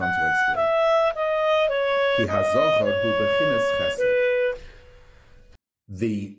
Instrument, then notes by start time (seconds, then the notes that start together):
clarinet
0.00 F#5
0.55 E5
1.15 D#5
1.69 C#5
2.27 D#5
2.83 C#5
3.97 B4